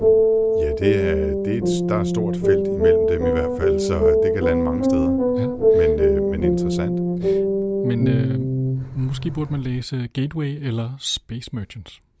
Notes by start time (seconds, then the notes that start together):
0.00 A3
0.80 G3
1.61 F3
2.42 G3
2.79 A3
3.20 B3
3.60 G3
3.99 A3
4.41 B3
4.80 C4
5.18 B3
5.60 A3
5.97 G3
6.41 F3
7.21 G3
7.99 C3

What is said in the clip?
Ja, det er, det er et, der er et stort felt imellem dem i hvert fald, så det kan lande mange steder. Ja. Men, øh, men interessant. Men øh, måske burde man læse Gateway eller Space Merchants.